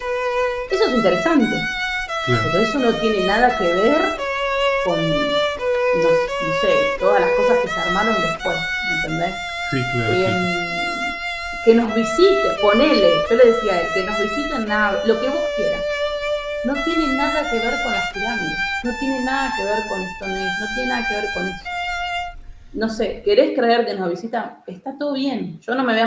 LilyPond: \new Staff \with { instrumentName = "violin" } { \time 4/4 \tempo 4 = 86 b'4 e''4 fis''4 e''4 | dis''4 e''4 cis''4 d''4 | b'4 cis''4 b'4 e''4 | fis''4 f''2.~ |
f''4 e''4 d''4 e''4~ | e''4 d''2. | e''4 f''4 g''4 a''4~ | a''4 g''2 f''4 | }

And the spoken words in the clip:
Eso es interesante, pero eso no tiene nada que ver con, no, sé, todas las cosas que se armaron después, ¿me entendés? Sí, claro. Em, que nos visite, ponele, yo le decía a él, que nos visiten nada, lo que vos quieras. No tiene nada que ver con las pirámides, no tiene nada que ver con Stonehenge, no tiene nada que ver con eso no sé, querés creer que nos visita, está todo bien, yo no me voy a